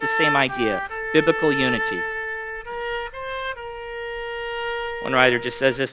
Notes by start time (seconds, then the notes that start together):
0.00 A4
0.48 G4
0.89 A4
2.65 A#4
3.12 C5
3.55 A#4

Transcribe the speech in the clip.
the same idea biblical unity. One writer just says this